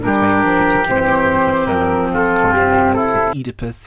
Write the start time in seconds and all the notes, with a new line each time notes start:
0.00 G3 D4 G4 A#4
0.43 F3
0.84 E3 C4 C5
1.66 F3 A#4
2.12 F4 A4
2.52 C3 G4
2.93 E4 A4